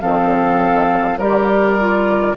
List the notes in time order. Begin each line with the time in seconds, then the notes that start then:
0.00 F3 C4 A4 F5
1.18 G3 G4 A#4 D5
1.79 F4